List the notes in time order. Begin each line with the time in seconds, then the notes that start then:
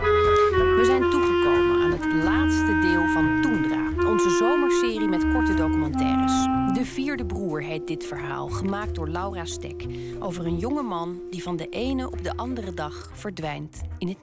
0.01 G#4
0.51 F#4
0.99 F4
1.98 D#4
3.95 F4
4.92 D#4
5.90 C4
6.87 F4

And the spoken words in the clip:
We zijn toegekomen aan het laatste deel van Toendra, onze zomerserie met korte documentaires. De vierde broer heet dit verhaal, gemaakt door Laura Stek, over een jonge man die van de ene op de andere dag verdwijnt in het